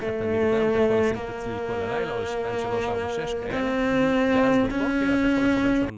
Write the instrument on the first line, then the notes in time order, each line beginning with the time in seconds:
cello
0.00 A3
1.14 A#3
3.52 C4
4.70 C#4